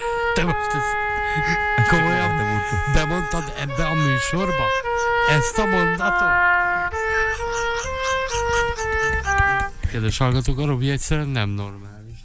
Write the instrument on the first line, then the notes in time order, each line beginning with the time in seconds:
oboe
0.00 A#4
0.46 G#4
3.68 C#5
4.38 C5
4.83 A#4
5.53 A4
5.98 F4
6.91 A4
7.38 A#4
7.83 C5
8.30 A#4
8.76 A4
9.24 G4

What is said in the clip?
te most ezt komolyan bemondtad ebbe a műsorba? Ezt a mondatot? Kedves hallgatók, a Robi egyszerűen nem normális.